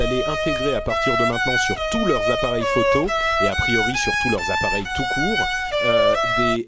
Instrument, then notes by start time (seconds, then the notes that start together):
violin
0.00 D#5
0.89 E5
1.32 F#5
1.76 D#5
2.60 C#5
3.08 E5
3.51 F#5
3.93 G#5
4.38 A5
4.84 F#5
5.71 D5
6.15 E5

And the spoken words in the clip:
allaient intégrer à partir de maintenant sur tous leurs appareils photo et a priori sur tous leurs appareils tout court euh, des